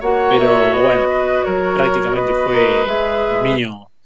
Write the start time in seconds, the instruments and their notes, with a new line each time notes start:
0.00 bassoon A#3, clarinet F#4, oboe C#5, flute F#5
0.39 flute E5
0.71 bassoon B3, flute D#5
1.09 oboe B4
1.43 bassoon F#3, oboe A#4, flute C#5
2.13 bassoon B3, oboe B4, flute D#5
2.52 bassoon A#3
2.86 bassoon G#3, clarinet G#4, flute E5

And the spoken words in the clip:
pero bueno, eh, prácticamente fue un dominio.